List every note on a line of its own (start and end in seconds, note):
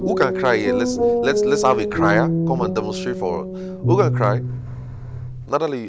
0.00 0.64 F#3
0.64 0.96 B3
0.97 1.29 A#3
1.29 1.93 G#3
1.94 2.56 E3
2.56 3.83 F#3
3.83 4.47 B2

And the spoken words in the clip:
who can cry here? Let's let's let's have a crier come and demonstrate for us. Who can cry? Natalie,